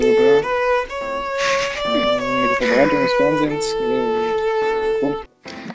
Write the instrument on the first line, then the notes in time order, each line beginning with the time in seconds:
violin
0.00 A4
0.42 B4
0.89 C#5
1.76 D5
2.19 C#5
2.59 B4
3.49 A4